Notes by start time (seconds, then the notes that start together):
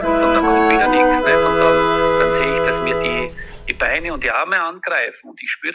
0.00 G#3 E4 B4 E5
0.40 A3 C#5 F#5
0.80 B3 D#4 B4
1.22 E3 G#4 E5